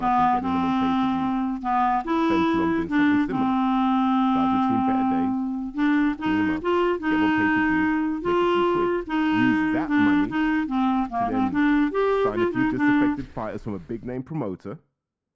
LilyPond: \new Staff \with { instrumentName = "clarinet" } { \time 4/4 \tempo 4 = 146 b4 c'2. | b4 e'2 d'4 | c'1~ | c'2 d'4 dis'4 |
f'4 dis'2. | f'2 dis'2 | d'4 dis'4 c'4 ais8 c'8 | d'4 g'4 f'8 dis'8 d'4 | }